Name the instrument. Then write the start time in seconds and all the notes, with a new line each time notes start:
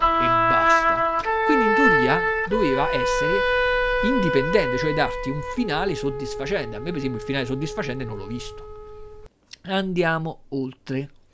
oboe
0.00 E4
1.24 A4
2.51 B4
5.56 G#4